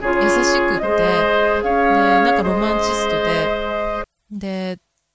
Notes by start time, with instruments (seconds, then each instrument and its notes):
0.00 bassoon C#3, clarinet F4, oboe G#4, flute C#5
0.77 bassoon G#3, clarinet G#4, oboe C5, flute D#5
1.62 bassoon C#4, oboe C#5, flute F5
2.40 bassoon G#3, oboe C5, flute D#5